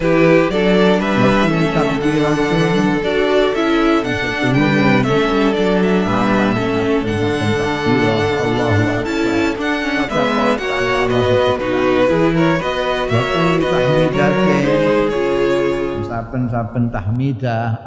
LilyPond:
<<
  \new Staff \with { instrumentName = "violin" } { \time 4/4 \tempo 4 = 119 b'4 d''4 e''2 | fis''2 d''4 e''4 | fis''4 g''4 e''4 d''8 e''8~ | e''2 fis''2~ |
fis''2 a''4 fis''4 | e''4 fis''4 dis''4 b'4~ | b'8 cis''8 dis''4 e''4 dis''4 | cis''4 c''4 cis''2 | }
  \new Staff \with { instrumentName = "violin" } { \time 4/4 g'4 a'4 b'4 a'4~ | a'1~ | a'4 b'4 a'2 | b'4 a'2.~ |
a'1 | b'4 cis''4 b'4 fis'4 | gis'8 ais'8 b'4 cis''4 b'4 | ais'4 gis'2. | }
  \new Staff \with { instrumentName = "viola" } { \time 4/4 e'4 d'2 cis'4 | d'2 fis'4 e'4 | d'2 cis'4 d'4~ | d'4 cis'4 d'2~ |
d'2 e'4 d'8 cis'8 | b4 fis'2 dis'4 | e'4 fis'2.~ | fis'8. e'16 dis'4 f'2 | }
  \new Staff \with { instrumentName = "cello" } { \time 4/4 e4 fis4 g4 a4 | d2 d'4 cis'4 | d'4 g4 a8 g8 fis4 | g4 a4 d2~ |
d4 d'4 cis'4 d'4 | gis4 ais4 b4 b,4 | e4 b4 ais4 b4 | fis4 gis4 cis2 | }
>>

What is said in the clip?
Wa kulli takbiratin lan setuhune lawan saben-saben takbirah Allahu akbar. Sedekatan ana sedekah. Wa kulli tahmidatin. Saben-saben tahmidah